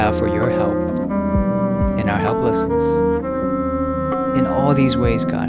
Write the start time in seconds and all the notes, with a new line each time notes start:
0.00 F3
1.08 G3
2.16 A3
2.67 A#3
3.20 C4